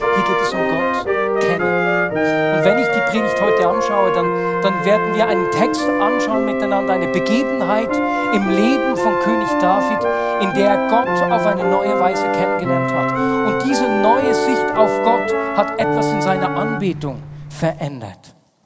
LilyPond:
<<
  \new Staff \with { instrumentName = "trumpet" } { \time 4/4 \tempo 4 = 114 d''4 dis''4 d''8 dis''8 f''4 | g''4 f''4 dis''4 cis''4 | c''2. d''4 | e''2. f''4 |
g''4 a''2 g''4~ | g''4 a''8 g''8 f''2 | e''4 fis''4 g''4 fis''4 | e''2 fis''2 | }
  \new Staff \with { instrumentName = "horn" } { \time 4/4 ais'4 g'8 c''8 ais'4 c''8 d''8 | dis''4. cis''8 c''4. ais'8~ | ais'4 a'2 b'4 | c''2.~ c''8 b'8 |
c''2 d''2 | c''2. b'4 | c''4 a'4 g'4 fis'4 | b'4 a'2. | }
  \new Staff \with { instrumentName = "trombone" } { \time 4/4 f'4 dis'8 f'8 g'4 gis'4 | ais'2 f'2~ | f'1 | g'2. f'4 |
g'4 f'2. | e'4 f'8 e'8 d'8 c'8 d'4 | c'2 d'2~ | d'4 cis'4 d'4 cis'4 | }
  \new Staff \with { instrumentName = "tuba" } { \time 4/4 ais4 c'4 g4 f4 | dis4 ais4. a8 ais4 | f2 f'8 dis'8 d'4 | c'2. d'4 |
e'4 f'8 e'8 d'8 c'8 ais4 | c'4 f4 g2 | c4 c'4 b4 a4 | g4 a4 d2 | }
>>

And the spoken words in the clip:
Hier geht es um Gott kennen. Und wenn ich die Predigt heute anschaue, dann, dann werden wir einen Text anschauen miteinander, eine Begebenheit im Leben von König David, in der Gott auf eine neue Weise kennengelernt hat. Und diese neue Sicht auf Gott hat etwas in seiner Anbetung verändert.